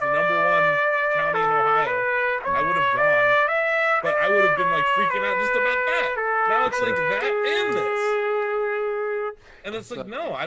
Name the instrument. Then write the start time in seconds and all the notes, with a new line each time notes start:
trumpet
0.00 D5
1.34 A4
1.86 B4
2.44 C#5
2.97 D5
3.48 E5
4.04 D5
4.57 C#5
5.10 B4
6.16 A4
6.71 B4
7.22 G#4